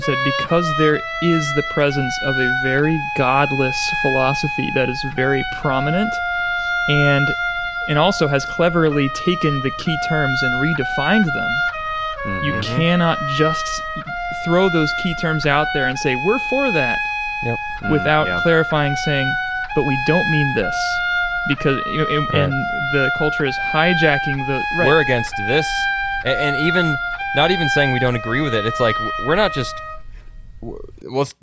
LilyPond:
\new Staff \with { instrumentName = "oboe" } { \time 4/4 \tempo 4 = 64 cis''8 dis''8 e''4 fis''4 gis''4~ | gis''4. fis''8 f''2~ | f''4. dis''4 f''4 fis''8 | f''8 dis''8 cis''8 dis''4. f''4~ |
f''8 fis''8 gis''2 f''4 | fis''4 gis''4 f''4 dis''4 | f''4 g''4 gis''4 g''4 | f''4 g''4 dis''2 | }